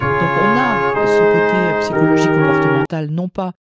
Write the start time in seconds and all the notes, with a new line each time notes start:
0.00 C#3 F4 G#4 C#5
0.94 G#3 D#4 C5
1.90 D#3 G4 A#4
2.39 C#4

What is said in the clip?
Donc on a ce côté psychologie comportementale non pas